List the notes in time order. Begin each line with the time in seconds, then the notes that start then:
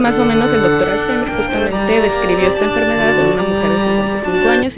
0.00 D3 D4 A4 F#5
0.83 D4
1.26 A#3 A#4 G5
1.48 A3 C5
1.70 G3 G4 D5 A#5
1.91 A3
2.09 A#3
2.35 C4
2.54 D4 A5
2.95 D3 F#4
3.36 G3 G4 A#5
4.22 D4 F#4 A5
4.41 C5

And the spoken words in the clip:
más o menos el doctor Alzheimer justamente describió esta enfermedad en una mujer de 55 años